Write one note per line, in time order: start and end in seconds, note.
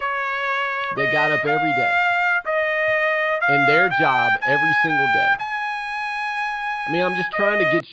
0.00 0.96 C#5
0.96 1.45 D#5
1.46 2.44 F5
2.45 3.40 D#5
3.40 3.89 F5
3.90 4.39 G5
4.40 4.88 G#5
4.88 5.37 G5
5.38 7.32 G#5
7.32 7.80 D#5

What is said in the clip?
that got up every day and their job every single day, I mean, I'm just trying to get